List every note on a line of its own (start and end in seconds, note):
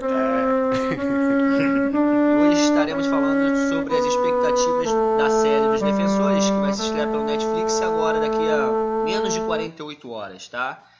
0.00 0.95 C4
0.95 1.91 C#4
1.91 2.88 D4
2.89 3.85 C#4
3.88 4.83 B3
4.83 5.79 A3
5.79 6.76 G3
6.77 9.67 A3